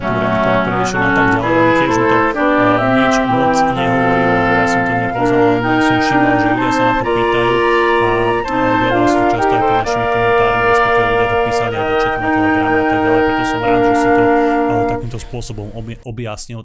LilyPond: <<
  \new Staff \with { instrumentName = "flute" } { \time 4/4 \tempo 4 = 128 fis'2 a'4 b'4 | c''4 d''4 e''4 g''4 | f''1 | g''2 a''4 ais''4~ |
ais''2 a''4 f''4 | g''4 f''2.~ | f''4 g''2.~ | g''4 f''2. | }
  \new Staff \with { instrumentName = "oboe" } { \time 4/4 cis'2 fis'4 gis'4 | a'4 g'2. | a'2. ais'4~ | ais'2 c''4 d''4~ |
d''2 c''4. ais'8~ | ais'8 c''8 d''2.~ | d''4 dis''4 ais'2~ | ais'1 | }
  \new Staff \with { instrumentName = "clarinet" } { \time 4/4 a4. b8 cis'4 e'4~ | e'4 d'4 c'2~ | c'2. d'4 | dis'2. f'4~ |
f'2 dis'4 f'4 | g'8 a'8 ais'2.~ | ais'2 dis'2~ | dis'4 d'2. | }
  \new Staff \with { instrumentName = "bassoon" } { \time 4/4 fis2. e4 | a4 b4 c'4 e4 | f2. ais4 | dis'4 d'4 c'4 ais4~ |
ais2 c'4 d'4 | dis'4 ais2.~ | ais4 dis4 dis'4 dis4~ | dis4 ais2. | }
>>